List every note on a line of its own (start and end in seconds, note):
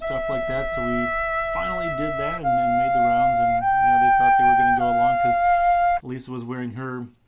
0.01 2.41 E5
2.42 3.60 F5
3.60 4.79 G5
4.79 5.99 F5